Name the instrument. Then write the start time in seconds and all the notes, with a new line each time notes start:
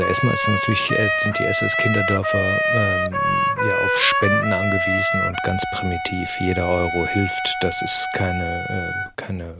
trumpet
0.00 C#5
0.87 D#5
1.32 E5
2.22 D#5
3.12 C#5
3.56 B4
4.00 C#5
4.21 D5
4.42 E5
5.33 F#5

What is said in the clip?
erstmal ist natürlich, äh, sind die SOS-Kinderdörfer ähm, ja auf Spenden angewiesen und ganz primitiv. Jeder Euro hilft. Das ist keine, äh, keine